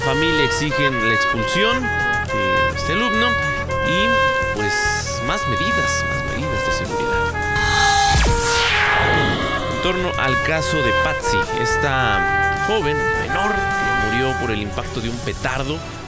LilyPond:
\new Staff \with { instrumentName = "oboe" } { \time 4/4 \tempo 4 = 131 ais'4. c''8 cis''4 c''4 | gis'4 c''4 cis''2 | c''2 gis'4 cis''4~ | cis''2 c''4 ais'4 |
gis'2 ais'4 gis'4~ | gis'8 cis''8 c''4 cis''4 c''4~ | c''8 ais'8 a'4 g'2 | a'4 g'2. | }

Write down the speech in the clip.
familia exigen la expulsión de este alumno y pues más medidas, más medidas de seguridad en torno al caso de Patsy, esta joven menor que murió por el impacto de un petardo,